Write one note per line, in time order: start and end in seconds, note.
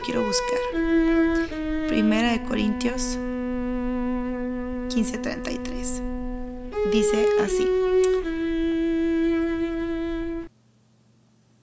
0.00 0.72 B4
0.72 1.47 E4
1.50 2.23 D#4
2.23 6.72 B3
6.72 7.46 G#4
7.46 8.21 F#4
8.23 10.47 E4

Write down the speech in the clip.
quiero buscar. Primera de Corintios 15:33. Dice así.